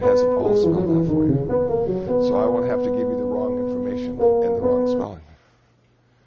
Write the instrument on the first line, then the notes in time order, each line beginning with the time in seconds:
tuba
0.01 B3
0.43 G#3
0.63 E3
0.75 F#3
0.85 E3
1.07 D#3
1.27 C#3
1.49 B3
1.69 A#3
1.87 F#3
2.07 B3
4.19 A#3
4.62 B3